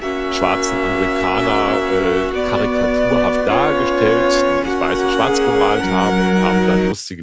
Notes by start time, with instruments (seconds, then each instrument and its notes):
0.00 cello A#3, viola C#4, violin F#4 E5
2.31 cello B3, viola B3, violin D5
3.46 viola C#4, violin F4 C#5
4.63 cello A#3, violin F#4 F#5
5.21 violin G#4
5.79 cello F#3, violin A#4
6.36 viola D#4